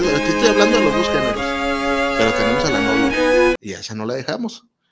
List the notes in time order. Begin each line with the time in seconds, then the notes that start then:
0.00 G#3 D#4 C5 G#5
0.91 G#4 D#5
1.34 C#4 C#5 F5
2.24 B3
2.67 A#3 C#4 F#5
3.10 B3 D#4 B4 G#5
3.32 F4